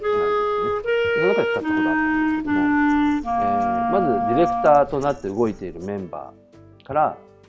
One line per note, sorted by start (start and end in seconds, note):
0.00 0.81 G#4
0.84 1.61 A#4
1.61 2.42 D#4
2.43 3.22 D4
3.22 4.85 A#3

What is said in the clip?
なんですね。その中で2つほどあったんですけども、えー、まずディレクターとなって動いているメンバーから、